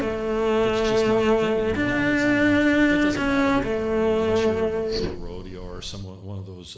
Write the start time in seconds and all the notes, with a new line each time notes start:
0.00 A3
1.75 D4
3.16 C#4
3.63 A3